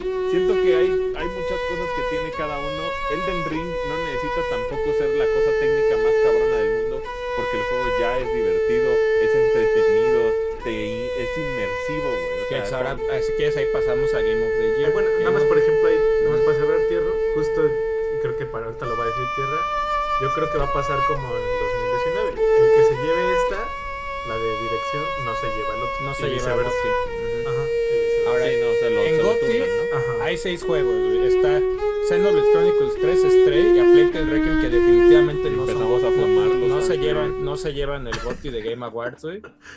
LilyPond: \new Staff \with { instrumentName = "viola" } { \time 4/4 \tempo 4 = 51 fis'4 b'4 cis''4 b'4 | a'2 b'4 a'4~ | a'4 b'2 a'4~ | a'1 |
d''4. cis''8 b'4 a'8 b'8 | cis''2~ cis''8 b'8 ais'4~ | ais'2 fis'4 gis'4 | fis'8 f'8 dis'8 f'8 fis'2 | }